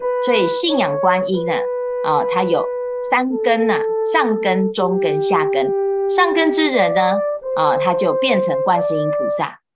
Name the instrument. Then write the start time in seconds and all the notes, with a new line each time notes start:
horn
0.00 B4
0.66 C#5
1.33 B4
3.30 A4
4.77 G4
6.73 D5
7.42 C5
8.74 D5